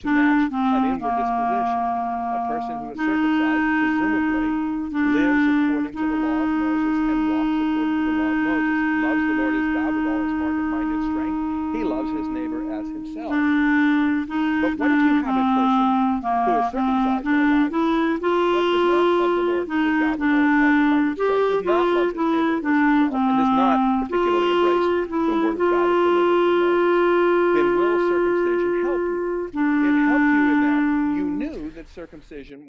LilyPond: \new Staff \with { instrumentName = "clarinet" } { \time 4/4 \tempo 4 = 61 d'8 c'8 ais2 dis'4~ | dis'4 d'4 dis'2~ | dis'1~ | dis'4. d'4 dis'8 d'8 c'8~ |
c'8 ais8 c'8 d'8 e'8 f'4. | dis'8 d'4 g'8 f'8 e'8 d'8 c'8~ | c'8 f'4 e'8 f'2~ | f'2 d'2 | }